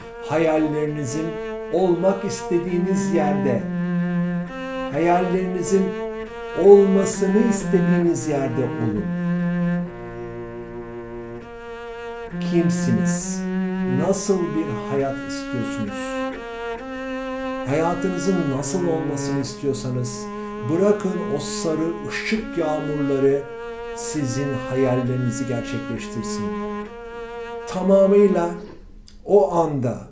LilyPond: \new Staff \with { instrumentName = "cello" } { \time 4/4 \tempo 4 = 67 ais4 a4 ais4 g4 | f4 c'8 ais8 a4 ais8 a8 | g8 f8 dis4 f4 ais,4~ | ais,8. ais4 f4 fis4 gis16~ |
gis8. cis'4 c'8 ais8 c'4 cis'16~ | cis'8. cis4 gis2~ gis16~ | gis4 cis'4 ais4 c'4 | cis'4 gis4 ais4 gis4 | }